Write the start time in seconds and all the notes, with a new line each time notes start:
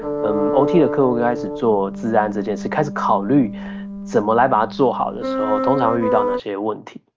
0.00 D3
1.60 G3
5.20 C4
5.99 B3